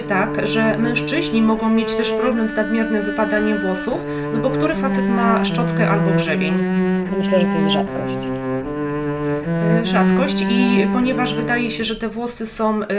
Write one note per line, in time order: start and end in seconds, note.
0.00 1.55 D3
1.55 2.32 A3
2.32 3.90 D4
3.93 4.72 D3
4.72 5.49 G3
5.49 6.26 E3
6.26 7.05 F#3
7.08 7.86 G3
7.86 8.64 C3
8.64 9.43 D3
9.44 9.84 E3
9.84 10.23 F#3
10.23 11.01 G3
11.01 11.80 D3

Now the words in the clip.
tak, że mężczyźni mogą mieć też problem z nadmiernym wypadaniem włosów, no bo który facet ma szczotkę albo grzebień? No myślę, że to jest rzadkość. Y, rzadkość i ponieważ wydaje się, że te włosy są